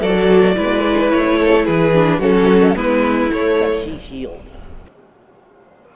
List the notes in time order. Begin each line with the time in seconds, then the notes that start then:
0.00 F#3 F#4 A4 D5
0.55 G#3 E4 B4
1.10 A3 C#5
1.39 A4
1.65 E3 G#4 B4
1.94 D4
2.19 F#3 C#4 F#4 A4
2.75 G#3 B3 E4 B4
3.30 A3 C#5